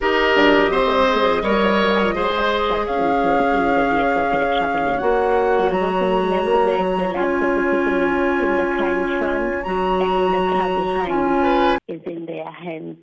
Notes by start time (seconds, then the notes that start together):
0.00 D#4 G4 A#4 D#5
0.35 D4
0.70 C4 C5
1.08 G#4
1.42 G3 A#4 C#5
2.14 G#3 G#4 C5
2.85 C#4 C#5 F5
4.98 A#3 F#4 F#5
5.71 F#3 A#5
6.44 A#3
6.78 F#3
7.13 C#4 F4 G#5
9.63 F#3 F#4 A#5
11.06 C#4 F4 G#5
11.42 B4